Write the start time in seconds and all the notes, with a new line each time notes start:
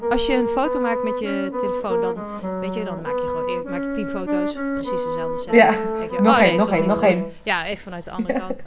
0.00 A#3
0.61 B3
1.22 C#4
1.51 B3
1.88 A#3
2.14 G#3
2.41 F#3
3.03 B3
3.63 C#4
4.25 D4
4.53 C#4
4.83 B3
5.47 A3
6.08 B3
6.70 E3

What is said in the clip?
Als je een foto maakt met je telefoon, dan weet je, dan maak je gewoon maak je tien foto's, precies dezelfde set. Ja, Denk je, nog oh, één, nee, nog één, nog één. Ja, even vanuit de andere kant.